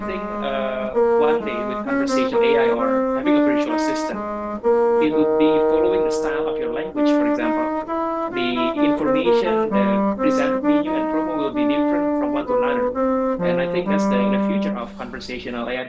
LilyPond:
\new Staff \with { instrumentName = "bassoon" } { \time 4/4 \tempo 4 = 130 gis2 ais4 gis4 | cis'8 c'8 ais4 c'4 d'4 | dis'4 gis4 ais4 dis4~ | dis2. d'4 |
dis'4 e'4 f'8 e'8 d'8 c'8 | ais8 a8 g4 c'4 d'8 dis'8~ | dis'4 d'2 b4 | c'4 f4 g2 | }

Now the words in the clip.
think, uh, one day with conversational AI or having a virtual assistant, it would be following the style of your language, for example. The information, the presented menu, and promo will be different from one to another. And I think that's the, the future of conversational AI